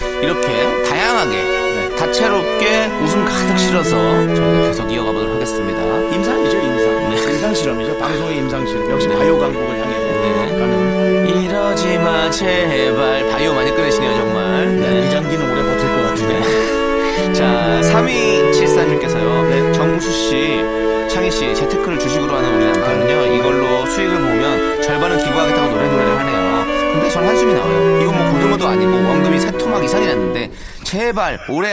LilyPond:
<<
  \new Staff \with { instrumentName = "violin" } { \time 4/4 \tempo 4 = 63 d''4 fis''4 d''4 e''4~ | e''8 d''8 cis''2.~ | cis''4 b'4 cis''4 d''4 | e''4 cis''2~ cis''8 d''8 |
e''4 cis''4 d''4 cis''8 b'8~ | b'4 cis''2 d''4~ | d''4 e''4 fis''4 e''4 | d''4 cis''8 d''16 e''16 cis''4 b'4 | }
  \new Staff \with { instrumentName = "violin" } { \time 4/4 b'4 cis''4 b'2 | a'8 gis'8 a'2.~ | a'4 b'4 a'2 | b'4 a'2. |
b'4 a'4. gis'8 a'4 | gis'4 a'4. g'8 fis'4 | b'4. a'4 d''8 b'8 cis''8~ | cis''8 b'4 ais'16 gis'16 ais'4 fis'4 | }
  \new Staff \with { instrumentName = "viola" } { \time 4/4 fis'2. b4 | e'1~ | e'2. fis'4 | e'2. fis'4 |
e'2 d'8 e'8 fis'4 | e'2. d'8 e'8 | fis'4 e'4 d'4. cis'8 | d'8 fis'8 g'8 cis'8 fis'8 e'8 dis'4 | }
  \new Staff \with { instrumentName = "cello" } { \time 4/4 b4 ais4 b8 a8 gis8 fis8 | e4 a2.~ | a4 gis4 a8 gis8 fis4 | gis4 a4. gis8 fis4 |
gis4 a8 cis'8 fis8 e8 d4 | e4 a2 b4~ | b4 cis'4 d'8 b8 gis8 ais8 | b4 e4 fis4 b,4 | }
>>